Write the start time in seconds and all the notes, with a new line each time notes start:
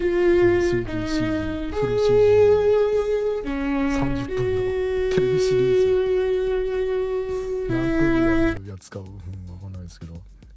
0.00 F4
0.86 D#4
1.72 G#4
3.44 C#4
4.28 F#4
7.69 E4